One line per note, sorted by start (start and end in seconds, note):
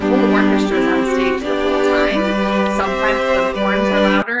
0.00 0.69 G3
0.00 0.69 B3
0.00 0.70 D4
0.00 1.40 G4
0.70 1.41 C4
0.70 1.43 C4
0.70 1.05 E4
1.05 1.41 F#4
1.40 2.09 B3
1.40 2.11 D4
1.40 2.12 G4
1.40 2.81 D5
2.09 2.80 G3
2.09 3.88 G4
2.09 2.83 B4
2.83 3.54 C4
2.83 3.53 C5
2.83 3.53 E5
3.53 4.22 G3
3.53 4.22 B4
3.53 4.22 D5
3.91 4.22 D4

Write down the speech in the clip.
whole orchestra is on stage the whole time. Sometimes the horns are louder,